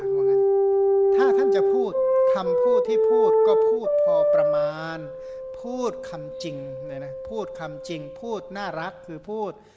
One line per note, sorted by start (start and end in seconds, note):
0.00 1.90 G4
1.91 2.39 C5
2.42 2.84 B4
2.84 3.80 A4
3.83 4.76 D5
4.76 9.27 C5